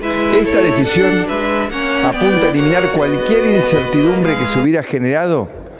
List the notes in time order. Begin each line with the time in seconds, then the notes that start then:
0.00 G#3 E4 B4 E5
0.43 A3 A4 C#5
0.84 D4 F#5
1.26 G#3 B4 E5
1.70 A#3 C#4 C#5 F#5
2.11 B3 D5 G5
2.33 E4
2.54 A#3 F#4 C#5 F#5
2.98 B3 B4 D#5
4.01 A#3
4.23 G#3 G#4 F5